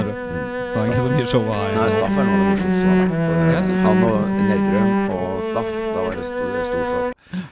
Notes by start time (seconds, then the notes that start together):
0.00 B3
1.54 A3
2.06 G3
2.59 F#3
3.09 E3
3.57 F#3
4.10 G3
5.11 A3
6.13 B3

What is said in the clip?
er død. Mm. Så han er ikke så mye show å ha i Nei. Staff er noe av det morsomste som har vært på det. Han og Nerdrøm og Staff, da var det sto- storshow.